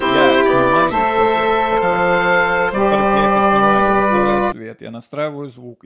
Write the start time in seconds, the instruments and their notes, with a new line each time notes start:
0.00 bassoon C4, saxophone E4, violin G4, oboe C5
0.45 bassoon B3, oboe D5
0.89 bassoon A3, saxophone A4, violin C5, oboe E5
1.81 bassoon F3, oboe F5
2.71 bassoon G3, saxophone G4, oboe D5
3.61 violin B4
4.07 saxophone F4